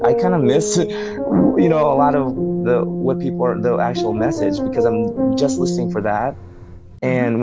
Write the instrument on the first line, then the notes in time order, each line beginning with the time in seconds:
tuba
0.00 A#3
0.39 G#3
1.16 C#4
1.37 C4
1.57 A#3
1.95 C4
2.36 F3
3.95 F4
4.16 E4
4.36 D4
4.57 C4
4.75 A#3
5.17 C4
5.56 F3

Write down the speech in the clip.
I kind of miss, you know, a lot of the what people are the actual message because I'm just listening for that. And mm-hmm.